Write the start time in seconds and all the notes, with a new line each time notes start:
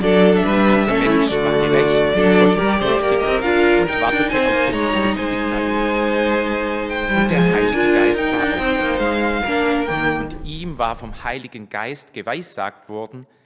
0.00 F#3 D4 A4 D5
0.35 E5
0.44 G3 B4
0.87 A3 C#4 A4
1.04 E4
1.27 D3 A3 F#4 D5
2.13 F#3 D4 A4
2.56 G3 G4 A#4
2.80 A3 C5
2.99 A#3 A#4
3.19 D#5
3.27 C4
3.41 D4 F4 F5
3.86 D#4 G5
4.11 D4
4.29 C4 C5 G#5
4.51 A#3
4.72 G#3 C#5 A#5
4.94 G3
5.16 G#3 C5 G#5
6.89 G5
7.08 G3
7.28 F3 G#3 G#5
7.52 D#4
7.71 D4 F4 A#4
8.13 D#4 G5
8.36 D4
8.57 C4 C5
8.80 A#3
8.98 G#3 F5
9.42 A#3 D4 A#4
9.85 D#3 A#3 G5